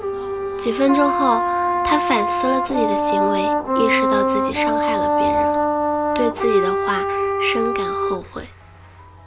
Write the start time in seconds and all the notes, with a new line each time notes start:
0.00 G4
0.87 F4
2.72 D4
3.66 C4
4.53 D4
6.39 G4